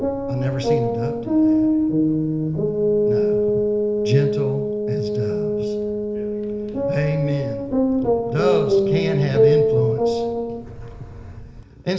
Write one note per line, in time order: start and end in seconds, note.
0.00 0.64 C#4
0.64 1.26 A#3
1.26 1.89 D#4
1.89 2.54 D#3
2.57 6.74 G#3
6.74 7.70 C#4
7.71 8.03 C4
8.04 8.36 A#3
8.36 8.67 G#3
8.67 9.31 G3
9.33 9.97 A3
9.97 10.62 A#3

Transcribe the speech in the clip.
I've never seen a dove do that. No, gentle as doves. Amen. Doves can have influence. And